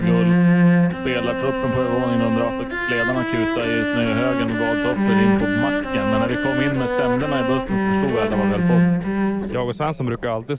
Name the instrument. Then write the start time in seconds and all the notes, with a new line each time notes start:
cello
0.00 F3
0.92 C4
2.70 F4
3.14 E4
3.63 D4
4.03 C#4
4.51 D4
4.95 G3
5.40 D4
5.83 C4
6.31 D4
6.74 B3
7.21 C4
7.68 G3
8.09 A3
8.33 G3
8.55 F3
9.03 G3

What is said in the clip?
Gulf. Spelartruppen på övervåningen undrade varför ledarna kutade i snöhögen med badtofflor in på macken. Men när vi kom in med semlorna i bussen så förstod alla vad vi höll på med. Jag och Svensson brukar alltid